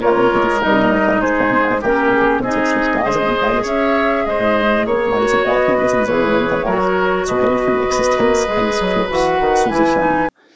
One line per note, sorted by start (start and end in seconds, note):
0.00 0.31 A#3
0.00 0.59 F4
0.00 1.21 A#4
0.00 0.61 C#5
0.32 0.62 G#3
0.59 1.23 G3
0.59 1.80 D#4
0.59 1.21 D#5
1.21 1.83 G#3
1.21 1.81 G#4
1.21 1.81 C5
1.81 2.40 A#3
1.81 2.44 C#4
1.81 2.41 G4
1.81 2.09 A#4
2.09 2.40 G#4
2.40 3.01 C4
2.40 3.01 D#4
2.40 3.04 G#4
2.40 3.65 D#5
3.01 3.64 G#3
3.01 5.13 G#4
3.01 3.62 C5
3.62 4.24 C#4
3.62 4.23 C#5
3.62 4.25 E5
4.25 4.85 G#3
4.25 4.86 C5
4.25 4.85 D#5
4.85 5.46 A#3
4.85 5.77 C#5
4.85 5.45 C#5
5.15 6.06 F#4
5.45 6.07 B3
5.45 6.05 D#5
5.77 6.65 B4
6.06 6.66 E3
6.06 6.67 G#4
6.06 7.26 C#5
6.65 7.26 F#3
6.65 8.47 F#4
6.65 7.26 A#4
7.26 7.87 B2
7.26 10.29 B4
7.26 9.08 D#5
7.88 8.16 B3
8.16 8.47 A#3
8.47 8.78 G#3
8.47 9.08 G#4
8.80 9.09 F#3
9.08 9.39 E3
9.08 9.69 F#4
9.08 9.69 F#5
9.40 9.69 D#3
9.69 10.29 E3
9.69 9.97 E4
9.69 10.29 G#5
9.97 10.28 D#4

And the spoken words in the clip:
ja irgendwie die Folgen, haben wir ja gerade besprochen, einfach, einfach grundsätzlich da sind und weil es, ähm, weil es in Ordnung ist, in so einem Moment dann auch zu helfen, die Existenz eines Clubs zu sichern.